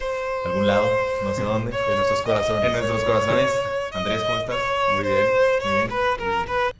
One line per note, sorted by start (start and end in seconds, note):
0.00 1.67 C5
1.71 2.25 C#5
2.25 2.80 D#5
2.80 3.91 C#5
3.91 4.47 D#5
4.51 5.03 C#5
5.03 5.59 C5
5.60 5.88 C#5
5.90 6.18 B4
6.18 6.46 A#4
6.47 6.71 B4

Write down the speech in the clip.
algún lado, no sé dónde. En nuestros corazones. En nuestros corazones. Andrés, ¿cómo estás? Muy bien. Muy bien. Muy bien.